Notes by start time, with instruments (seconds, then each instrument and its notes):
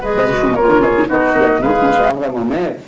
0.00 bassoon G#3, clarinet G#4, oboe B4, flute D#5
0.28 clarinet F#4
0.54 bassoon A#3, clarinet F4, oboe A#4, flute C#5
0.80 oboe G#4
1.07 bassoon B3, clarinet D#4, oboe F#4, flute D#5
1.32 bassoon A#3
1.61 bassoon G#3, clarinet G#4, oboe B4, flute F5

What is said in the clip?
באיזשהו מקום נרגיש בו כפייתיות כמו שאברהם אומר,